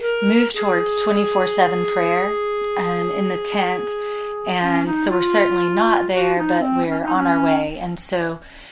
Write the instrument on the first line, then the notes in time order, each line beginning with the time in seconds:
clarinet
0.00 A#4
0.54 G#4
4.61 C#4
4.85 D#4
5.09 F4
6.12 F#4
6.36 D#4
6.60 C4
6.86 C#4
7.03 D#4
7.14 C#4